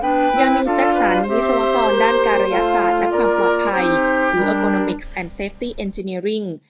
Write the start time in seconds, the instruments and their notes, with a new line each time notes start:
0.00 bassoon B3, clarinet D4, oboe B4, flute G5
0.34 bassoon C4, clarinet E4
0.63 bassoon D4, clarinet F4, oboe A4, flute F5
0.94 oboe B4
1.22 bassoon C4, clarinet G4, oboe C5
1.28 flute E5
1.85 bassoon A#3, flute C5
2.49 bassoon A3, clarinet F4, flute F5
3.11 bassoon A#3, oboe A#4, flute D5
3.71 bassoon C4, clarinet D#4, oboe G4, flute C5
4.35 bassoon G3, clarinet D4, flute A#4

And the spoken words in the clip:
ยามิลแจ็กสัน วิศวกรด้านการยศาสตร์และความปลอดภัย หรือ Ergonomics and Safety Engineering